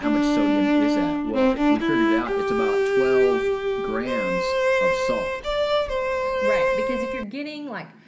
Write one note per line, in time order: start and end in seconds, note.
0.01 1.33 D4
1.33 1.56 C4
1.56 1.79 D4
1.80 2.25 E4
2.27 4.06 G4
4.06 5.41 C5
5.43 5.89 D5
5.89 7.23 C5